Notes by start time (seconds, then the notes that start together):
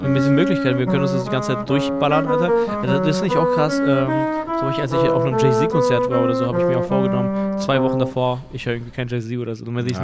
0.00 C#4
0.85 F#3
1.24 G#3
1.67 C#3
2.08 C#4
2.25 B3
2.46 A#3
2.66 G#3
2.85 F#3
3.27 B3
3.65 C#4
4.06 D#4
4.46 E4
4.90 E3
5.29 A3
5.70 B3
6.09 C4
6.51 F3
6.88 G3
7.71 C3